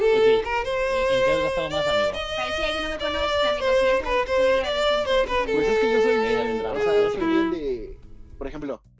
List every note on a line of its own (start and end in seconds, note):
0.00 0.42 A4
0.44 0.64 A#4
0.64 1.69 C5
1.70 2.12 D5
2.13 2.98 D#5
2.99 3.60 D5
3.60 4.02 C5
4.04 4.25 B4
4.27 4.63 C5
4.63 5.05 D5
5.05 5.26 C5
5.27 5.46 B4
5.46 6.73 A4
6.74 7.17 G#4
7.19 7.62 E4